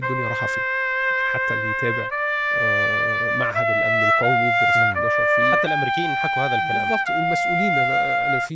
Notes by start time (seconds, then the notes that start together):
0.02 C5
2.10 D5
3.54 E5
4.22 F5
4.94 D5
5.66 G5
7.06 F5